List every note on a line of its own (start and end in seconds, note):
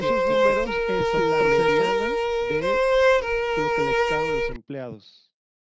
0.00 0.65 C5
0.66 2.61 A#4
2.61 3.21 C5
3.21 4.51 A#4